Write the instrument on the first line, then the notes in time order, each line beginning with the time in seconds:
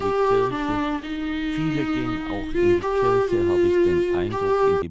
viola
0.00 G4
0.50 D4
1.03 D#4
2.54 F4
2.82 G4
3.28 F4
4.31 G4